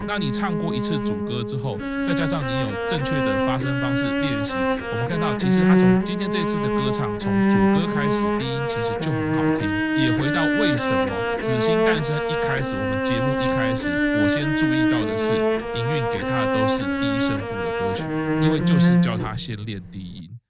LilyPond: \new Staff \with { instrumentName = "cello" } { \time 4/4 \tempo 4 = 100 gis2. cis'4 | c'8 ais8 c'4 cis'4. c'8 | ais8 gis8 fis4 gis2 | g4 gis4 ais4 dis4 |
dis'4 d'4 c'8 ais8 a4 | ais4 c'2 d'4 | dis'4 a4 ais4 c'4 | cis'4 ais4 dis4 f4 | }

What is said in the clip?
那你唱过一次主歌之后，再加上你有正确的发声方式练习，我们看到其实他从今天这次的歌唱，从主歌开始，低音其实就很好听。也回到为什么《紫星诞生》一开始，我们节目一开始，我先注意到的是，营运给他的都是低声部的歌曲，因为就是叫他先练低音。